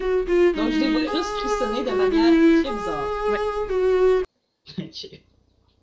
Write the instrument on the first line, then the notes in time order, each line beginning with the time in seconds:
viola
0.00 F#4
0.27 F4
0.53 D#4
1.06 G#4
1.88 F#4
2.11 E4
2.66 G#4
3.69 F#4